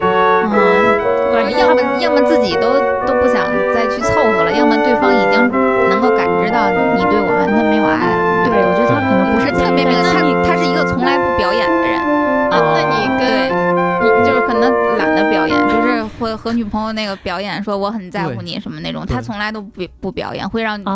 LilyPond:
<<
  \new Staff \with { instrumentName = "trumpet" } { \time 4/4 \tempo 4 = 120 cis''4 e''4 fis''2~ | fis''2 d''2 | e''4 fis''4 f''4 e''4 | f''2. g''4 |
a''4 g''2 f''4~ | f''2 a''2~ | a''4 g''2 a''8 g''8 | f''4 d''4 g''4 f''4 | }
  \new Staff \with { instrumentName = "horn" } { \time 4/4 a'4 b'4 cis''4 b'8. cis''16 | d''4 cis''4 b'2 | a'2 b'4 g'4 | a'4 ais'2. |
a'4 d''4 c''8 ais'8 a'4~ | a'2 c''2 | d''2 c''2~ | c''4 ais'2. | }
  \new Staff \with { instrumentName = "trombone" } { \time 4/4 fis'4 e'2 d'8 cis'8 | b4 fis'2 g'4 | e'4 d'2 c'4~ | c'4 d'8 dis'8 f'8 d'8 dis'4 |
f'2 e'4 c'4~ | c'2 f'2~ | f'2 e'4 f'4~ | f'2 dis'4 f'4 | }
  \new Staff \with { instrumentName = "tuba" } { \time 4/4 fis4 gis4 ais4 b4~ | b4 ais4 b2 | cis'4 d'4 g4 c'8 ais8 | a8 f8 ais8 c'8 d'8 ais8 dis'4 |
f4 ais4 c'4 f4~ | f2 f'4~ f'16 e'8. | d'8 c'8 ais4 c'4 f4 | a4 ais4 dis'4 d'4 | }
>>